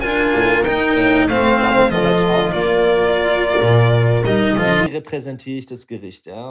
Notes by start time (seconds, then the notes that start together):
0.00 D4 F4 A#4 G#5
0.63 D#4 G5
1.27 A3 C4 C5 F5
1.90 F3 F4 A4 D#5
2.52 A#3 A#4 D5
3.61 A#2
4.24 G3 D#4 D#5
4.56 F3 F4 A4